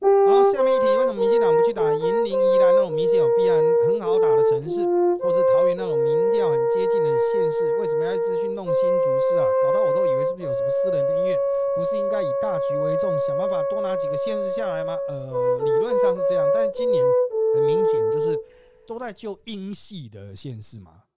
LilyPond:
\new Staff \with { instrumentName = "horn" } { \time 4/4 \tempo 4 = 104 g'4 c''4 ais'4 a'8 ais'8 | c''4 ais'2 a'4 | f'4 c''4 ais'2~ | ais'2. c''4~ |
c''2 cis''2~ | cis''1~ | cis''2~ cis''8 b'8 a'8 b'8 | cis''4 b'4 a'2 | }